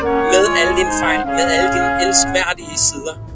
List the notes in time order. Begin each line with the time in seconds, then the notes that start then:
0.00 A#3 C#4 C#5 F#5
0.24 D#4
0.42 G#3 F4 G#5
0.85 D#4 C5
1.06 F#5
1.22 C#3 C#4 G#4 F5
2.24 F#5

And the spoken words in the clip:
Med alle dine fejl, med alle dine elskværdige sider,